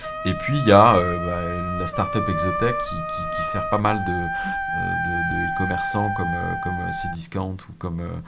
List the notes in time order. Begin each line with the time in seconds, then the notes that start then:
0.01 D#5
1.91 D5
2.85 D#5
3.85 G5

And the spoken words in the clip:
Et puis, il y a euh, bah, la startup Exotech qui, qui, qui sert pas mal de, de, e-commerçants comme, comme Cdiscount ou comme,